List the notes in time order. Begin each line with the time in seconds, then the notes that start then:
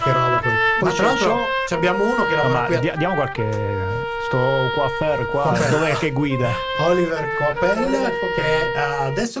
0.00 E4
0.42 A4
0.85 A#4
1.27 C5
1.71 A#4
2.95 G4
3.36 A#4
6.29 C5
7.15 A4
7.55 A#4
7.75 A4
7.86 A#4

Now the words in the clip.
che roba quella. Poi Ma c'è tra l'altro abbiamo uno che No, lavora ma qui a dia- diamo qualche. Sto qua a Fer, qua. Coapel. Dov'è che guida? Oliver Coapel, che adesso